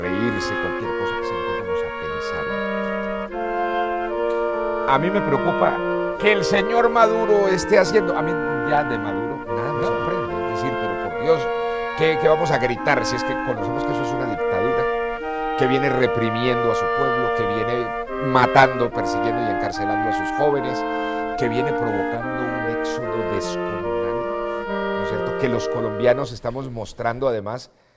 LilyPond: <<
  \new Staff \with { instrumentName = "flute" } { \time 4/4 \tempo 4 = 73 cis''2. dis''4 | f''4 d''4 dis''4 d''8 c''8~ | c''4 ais'2~ ais'8 d''8~ | d''8 f''2 g''4 gis''8~ |
gis''8 f''2 g''4 f''8~ | f''2 dis''4 f''4 | g''4 f''2 dis''4~ | dis''4 d''4 dis''2 | }
  \new Staff \with { instrumentName = "oboe" } { \time 4/4 gis'4 ais'8 c''8 cis''2 | c''4 ais'2.~ | ais'8 a'4 f'2 ais'8~ | ais'8 c''4 cis''2 c''8~ |
c''8 ais'4 d''4 dis''4 d''8~ | d''2 c''4 ais'8 gis'8 | g'4 c''4 ais'8 gis'8 g'4 | c''8 a'8 ais'2. | }
  \new Staff \with { instrumentName = "clarinet" } { \time 4/4 f'2 ais'2 | f'2 dis'8 f'4 g'8~ | g'8 f'8 dis'8 d'2 f'8~ | f'4. ais'2 dis'8~ |
dis'8 f'4 ais'2~ ais'8~ | ais'2 g'4 f'4 | dis'2 d'4 dis'4 | f'2 g'2 | }
  \new Staff \with { instrumentName = "bassoon" } { \time 4/4 cis'8 c'8 ais4. gis8 g4 | a4 ais8 a8 g4 f8 dis8~ | dis8 f4 ais,2 ais8~ | ais8 a4 ais2 c'8~ |
c'8 d'4 ais4 dis'4 ais8~ | ais2 c'4 d'4 | dis'4 a4 ais4 c'8 ais8 | a8 f8 ais8 gis8 g8 f8 dis4 | }
>>